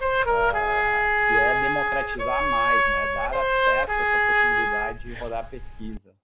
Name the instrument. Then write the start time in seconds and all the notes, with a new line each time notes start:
oboe
0.00 C5
0.25 A#4
0.53 G#4
2.18 C#5
3.31 C5
3.87 G#4